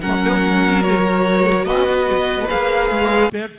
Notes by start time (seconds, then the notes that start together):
0.00 F#3 C#4 A#4 F#5
0.82 F#4 C#5
1.64 B3 B4 D#5
2.47 A#3 G#4 F5
2.90 G#3